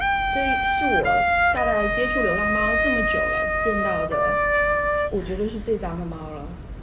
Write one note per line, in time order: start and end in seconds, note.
0.00 1.02 G5
1.04 1.55 F5
1.56 4.10 D#5
4.10 5.12 D5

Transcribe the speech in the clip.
这是我大概接触流浪猫这么久了见到的，我觉得是最脏的猫了。